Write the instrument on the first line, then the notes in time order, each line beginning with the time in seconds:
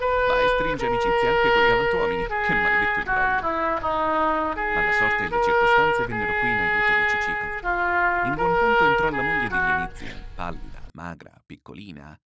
oboe
0.00 B4
0.78 A#4
2.29 G#4
3.06 F#4
3.41 E4
3.81 D#4
4.56 G#4
5.31 A#4
6.11 G#4
7.63 F4
8.36 A#4
9.12 G#4
9.50 F#4